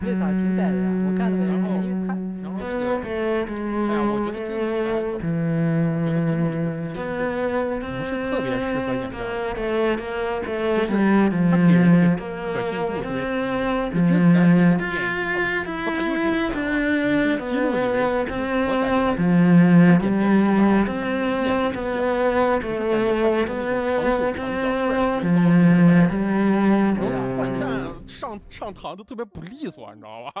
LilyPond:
\new Staff \with { instrumentName = "cello" } { \time 4/4 \tempo 4 = 69 fis2. b8 a8 | gis4 a4 e2 | b4 c'4. ais8 a8 ais8 | a8 g8 f4 ais4 c'4 |
f4 f'4 e'4 d'4 | b4 c'4 f4 g4 | c'4 b4 a4 b4 | c'4 f4 g4 c4 | }